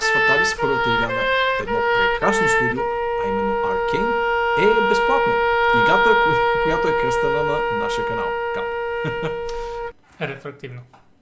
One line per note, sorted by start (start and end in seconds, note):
0.01 0.56 A4
0.58 1.08 A#4
1.08 1.63 C5
1.66 2.20 A#4
2.20 2.75 A4
2.76 9.92 A#4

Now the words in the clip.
Fatalis, първата игра на едно прекрасно студио, а именно Arcane, е безплатно. Играта, коя- която е кръстена на нашия канал. Кап. Ретроактивно.